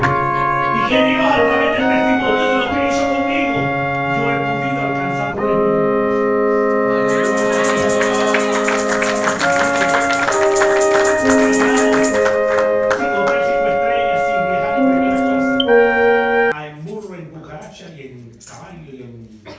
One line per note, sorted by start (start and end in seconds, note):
0.00 0.89 C#3
0.00 0.90 F4
0.00 10.28 G#4
0.00 0.90 C#5
0.89 1.34 C4
0.89 1.32 D#4
0.89 1.79 D#5
1.32 1.76 A#3
1.32 1.77 C#4
1.76 2.21 C4
1.76 2.20 D#4
1.76 2.66 F#5
2.20 2.70 G#3
2.20 2.64 C4
2.66 5.36 C#4
2.66 3.55 C#4
2.66 5.35 F5
3.55 5.34 C#3
5.35 9.37 G#3
5.35 9.41 C4
5.35 9.40 D#5
9.37 11.16 C#4
9.37 10.30 C#4
9.37 10.27 F5
10.27 12.10 D#4
10.27 11.18 G4
10.27 12.96 D#5
11.21 12.09 C4
11.21 12.10 G#4
12.09 12.98 G#3
12.09 15.66 G#4
12.09 13.00 C5
12.98 14.76 C#4
12.98 16.52 C#5
12.98 15.66 F5
14.76 15.64 C4
15.64 16.52 A#3
15.64 16.52 A#4
15.64 16.52 G5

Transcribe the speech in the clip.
y que. Dios a través del testimonio de lo que hizo conmigo, yo he podido alcanzar 3 millones de personas. Hermanos, sin hotel cinco estrellas, sin viajar en primera clase, a en burro, en cucaracha y en caballo y en